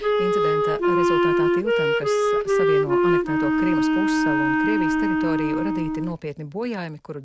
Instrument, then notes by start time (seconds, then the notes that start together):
clarinet
0.00 G#4
0.79 F4
1.63 A#4
2.01 G#4
2.45 G4
2.86 F4
3.23 D#4